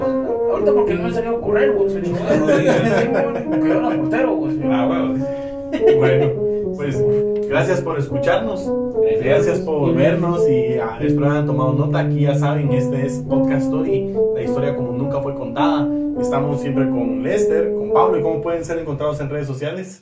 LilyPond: \new Staff \with { instrumentName = "tuba" } { \time 4/4 \tempo 4 = 104 c'8 ais8 gis8 f8 ais8 gis8 g8 f8 | dis4 ais4 dis'2 | c'4 cis'4 a4 gis8 fis8 | gis4 cis4 cis'4 b8 a8 |
gis8 fis8 e4 a4 d4~ | d2 b4 c'4 | g8 a8 b4 cis'4 d'4 | b4 c'4 gis4 a4 | }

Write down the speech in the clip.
pues, la- ahorita porque no me salió a correr, güey. Se de rodillas. Sí, güey, porque yo era portero, güey. Ah, huevos. Bueno, pues gracias por escucharnos. Gracias. Gracias por vernos y ah, espero hayan tomado nota. Aquí ya saben, este es Podcast Story, la historia como nunca fue contada. Estamos siempre con Lester, con Pablo y cómo pueden ser encontrados en redes sociales.